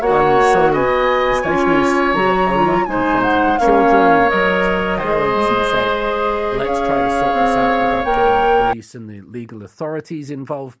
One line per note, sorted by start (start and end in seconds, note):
0.00 0.71 A#3
0.00 1.43 F#4
0.00 0.72 C#5
0.00 0.73 F#5
0.72 1.44 B3
0.72 1.41 D#5
0.72 2.14 G#5
1.41 2.15 C#4
1.41 2.14 F4
1.41 2.84 C#5
2.14 2.86 F#3
2.14 2.50 F#4
2.14 2.85 A#5
2.54 2.86 F4
2.85 3.58 G#3
2.85 3.58 D#4
2.85 3.60 C5
2.85 3.21 G#5
3.22 3.58 F#5
3.58 4.30 A#3
3.58 4.28 C#4
3.58 4.97 C#5
3.58 4.29 F5
4.28 5.02 F#3
4.28 4.99 A#4
4.28 6.61 D#5
4.97 6.62 G#3
4.97 8.05 G#4
4.97 6.58 C5
6.62 7.33 C#4
6.62 8.73 C#5
6.62 8.04 F5
7.33 8.04 C4
8.04 8.73 A#3
8.04 8.73 A#4
8.04 8.73 G5